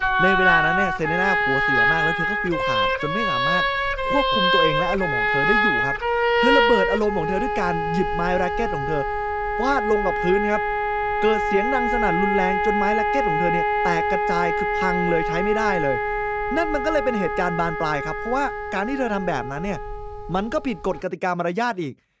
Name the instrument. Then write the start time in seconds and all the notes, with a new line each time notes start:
oboe
0.00 F#4
1.03 G#4
2.51 C5
2.99 C#5
3.96 C5
4.99 G#4
6.00 A#4
7.00 G#4